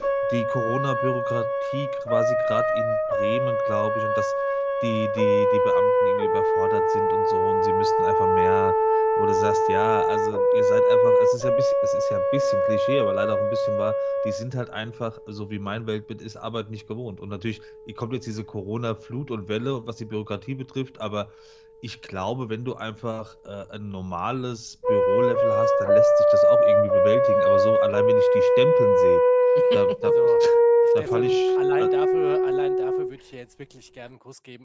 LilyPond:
\new Staff \with { instrumentName = "horn" } { \time 4/4 \tempo 4 = 58 cis''2 dis''4 cis''4~ | cis''4 b'4 a'2~ | a'2 b'4 cis''4~ | cis''2 a'2~ |
a'1~ | a'1 | b'8 cis''8 d''4 cis''4 b'4~ | b'4 ais'4 fis'2 | }